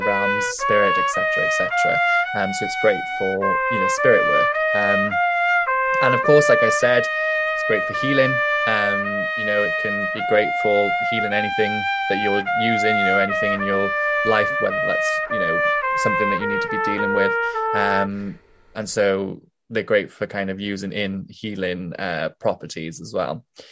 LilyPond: \new Staff \with { instrumentName = "trumpet" } { \time 4/4 \tempo 4 = 106 b'4 cis''4 dis''4 f''4 | fis''2 c''4 d''4 | dis''4 f''4 c''4 d''4 | dis''2 d''2 |
dis''2 f''2 | g''2 f''4. dis''8 | d''2 dis''4 d''4 | c''4 ais'8 a'8 ais'4 a'4 | }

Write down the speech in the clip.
realms, spirit, etc., etc. Um, so it's great for you know spirit work. Um, and of course, like I said, it's great for healing. Um, you know, it can be great for healing anything that you're using. You know, anything in your life, whether that's you know something that you need to be dealing with. Um, and so they're great for kind of using in healing uh, properties as well.